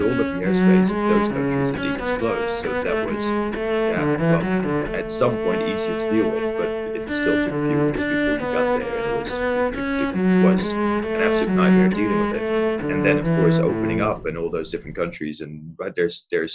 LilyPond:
\new Staff \with { instrumentName = "cello" } { \time 4/4 \tempo 4 = 136 cis'4 fis4 gis4 cis4 | cis'8 b8 ais4 b8 a8 gis4 | a4 d8 e8 fis8 d8 a4~ | a1 |
d'4 d4 d'4 b4 | ais4 b4 cis'4 fis4 | gis4 a4 fis4 gis4 | a4 d4 e4 a,4 | }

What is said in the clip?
All of the airspace of those countries, at least, was closed. So that was, yeah, well, at some point easier to deal with, but it still took a few weeks before you got there, and it was it, it was an absolute nightmare dealing with it and then of course opening up in all those different countries and right there's there's